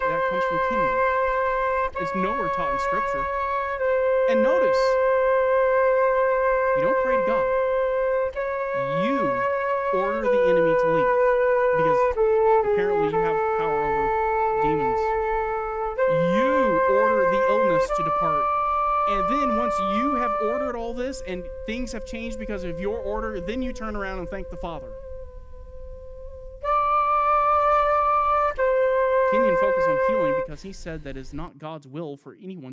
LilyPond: \new Staff \with { instrumentName = "flute" } { \time 4/4 \tempo 4 = 63 c''2 cis''2 | c''1~ | c''8. cis''2 b'4~ b'16~ | b'8. a'8 gis'8 a'2~ a'16~ |
a'8. c''2 d''4~ d''16~ | d''4.~ d''16 c''2~ c''16~ | c''1 | d''2 c''2 | }